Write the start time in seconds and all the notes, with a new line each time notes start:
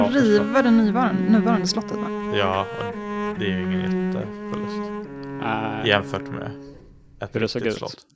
0.00 C#4
0.83 F#3
1.68 G#3
2.56 A#3
2.93 G#3
3.36 F#3
4.23 G#3
5.04 C#3